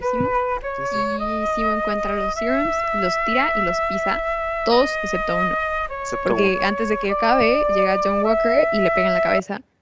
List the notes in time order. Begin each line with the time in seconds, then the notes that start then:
0.01 B4
0.62 C#5
1.18 D#5
2.35 E5
4.70 D#5
5.88 C#5
7.07 D5
8.24 E5